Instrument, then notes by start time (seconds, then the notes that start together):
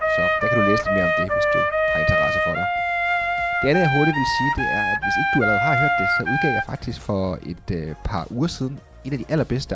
trumpet
0.00 D#5
0.40 D5
0.85 D#5
1.28 D5
1.70 D#5
2.54 F5
3.72 G5
4.13 A#5
4.57 G#5
5.01 G5
5.40 F5
6.25 G5